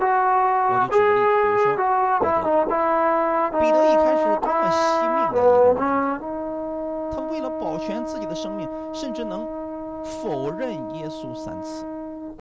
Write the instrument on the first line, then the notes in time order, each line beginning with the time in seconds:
trombone
0.00 F#4
0.91 G#4
1.77 F#4
2.23 E4
2.43 D#4
2.70 E4
3.52 D#4
4.46 E4
5.31 B3
5.78 C#4
6.20 D#4